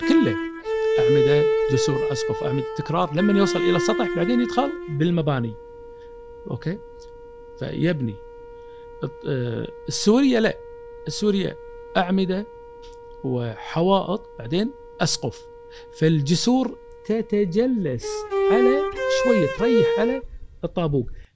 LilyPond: \new Staff \with { instrumentName = "violin" } { \time 4/4 \tempo 4 = 95 e'4 a'2.~ | a'4 f'2. | ais'1~ | ais'1~ |
ais'1~ | ais'1~ | ais'1~ | ais'8 gis'8 g'4 c''4 ais'4 | }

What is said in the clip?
كله. أعمدة جسور أسقف أعمدة تكرار. لما يوصل إلى السطح بعدين يدخل بالمباني. أوكي؟ فيبني. آه، السورية لا. السورية أعمدة وحوائط بعدين أسقف. فالجسور تتجلس على شوية تريح على الطابوق.